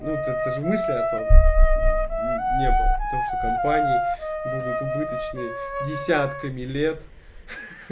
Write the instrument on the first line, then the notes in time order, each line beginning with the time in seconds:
flute
0.00 D#5
0.62 E5
1.17 D#5
2.08 E5
2.37 F#5
2.99 G#5
3.28 F#5
3.57 F5
4.17 D#5
5.34 C#5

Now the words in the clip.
Ну, д- даже мысли о том не было. О том, что компании будут убыточные десятками лет